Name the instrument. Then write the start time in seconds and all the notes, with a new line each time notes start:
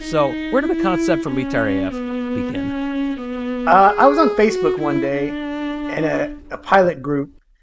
viola
0.00 D#4
0.61 E4
1.28 C#4
1.90 B3
2.53 C#4
3.17 B3
3.82 G#4
4.46 F#4
4.79 E4
5.11 D4